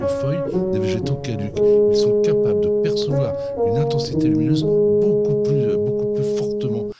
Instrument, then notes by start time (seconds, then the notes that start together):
tuba
0.00 C#4
0.53 F#3
1.02 C#3
1.54 G#3
3.10 C#4
3.56 A#3
4.12 D#3
4.60 G#3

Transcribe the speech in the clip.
aux feuilles des végétaux caducs. Ils sont capables de percevoir une intensité lumineuse beaucoup beaucoup plus, beaucoup plus fortement.